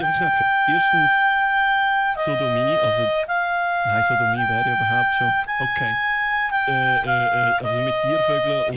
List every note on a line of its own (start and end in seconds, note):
0.00 2.16 G5
2.16 3.25 D#5
3.27 4.36 F5
4.36 5.45 G5
5.46 6.51 G#5
6.51 7.05 G5
7.06 7.60 F5
7.62 8.71 D#5